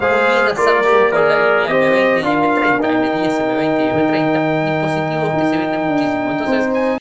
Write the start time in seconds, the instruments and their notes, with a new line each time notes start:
0.00 tuba G#3, trombone G#4, horn C5, trumpet F5
0.56 tuba A#3, trombone F4, horn A#4, trumpet D5
0.85 trombone G4
1.11 trombone G#4, trumpet A#4, horn D5
1.67 tuba C4, trombone G4, horn C5, trumpet D#5
2.22 tuba D4, trombone F4, horn A#4, trumpet F5
2.77 tuba D#4, trombone D#4, trumpet G5
3.92 tuba D#3
5.33 tuba D#4
5.88 tuba D4
6.44 tuba C4, horn C5
6.74 trumpet G#5